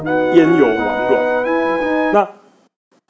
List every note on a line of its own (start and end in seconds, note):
0.00 0.39 B3
0.00 0.71 D#4
0.00 1.44 F#5
0.06 0.74 F#4
0.41 0.76 C#4
0.74 1.45 B3
0.74 1.44 D#4
0.74 2.15 B4
1.44 1.79 E4
1.44 1.80 E4
1.44 2.15 G#5
1.81 2.15 D#4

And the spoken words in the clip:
焉有完卵。嗯，那